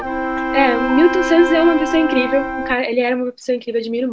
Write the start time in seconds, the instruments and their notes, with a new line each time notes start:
0.00 bassoon C4, clarinet E4, oboe C5, flute G5